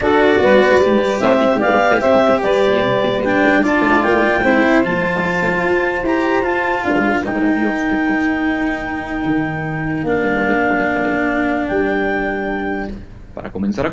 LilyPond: <<
  \new Staff \with { instrumentName = "clarinet" } { \time 4/4 \tempo 4 = 149 d''2. e''4 | f''4 e''4 d''2 | g''4 a''4 g''2 | a''2. ais''4 |
a''4 f''4 g''2~ | g''1~ | g''4 f''2.~ | f''4 g''2. | }
  \new Staff \with { instrumentName = "saxophone" } { \time 4/4 a'4 b'2 c''4 | d''4 c''4 b'2~ | b'4 d''2 c''4~ | c''1~ |
c''4 ais'2.~ | ais'1~ | ais'1~ | ais'1 | }
  \new Staff \with { instrumentName = "cello" } { \time 4/4 fis'2 g'2~ | g'1 | d'4 f'2 e'4 | f'2. g'4 |
f'2 dis'2~ | dis'1~ | dis'4 d'2.~ | d'1 | }
  \new Staff \with { instrumentName = "tuba" } { \time 4/4 d'4 b4 g4 c'4 | b4 c'4 g2~ | g4 d'4 ais4 c'4 | f2 f'4 e'4 |
f'4 d'4 dis'2~ | dis'2. dis4~ | dis4 ais2.~ | ais4 g2. | }
>>